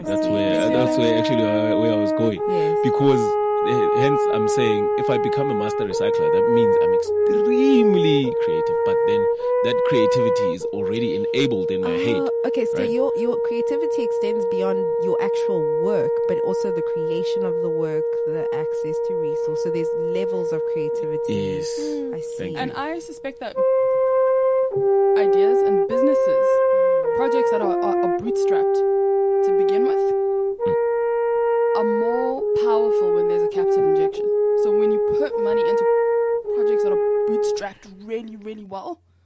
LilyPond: \new Staff \with { instrumentName = "horn" } { \time 4/4 \tempo 4 = 51 dis'2 gis'2~ | gis'4 ais'4 gis'4 ais'4 | b'4 ais'2.~ | ais'1~ |
ais'1 | c''4 g'4 c''4 ais'8 f'8 | g'2 ais'4. gis'8~ | gis'8 g'8 gis'4 ais'4 gis'4 | }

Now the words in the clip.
I that's see. where You that's what I where actually uh, where I was going. Yes. Because hence I'm saying if I become a master recycler, that means I'm extremely creative. But then that creativity is already enabled in my Oh, head. okay, so right? your your creativity extends beyond your actual work, but also the creation of the work, the access to resource. So there's levels of creativity. Yes. I see. Thank And. I suspect that ideas and businesses, Hmm. projects that are, are, are bootstrapped to begin with, Mm. Are more powerful when there's a capital injection. So when you put money into projects that are bootstrapped really, really well,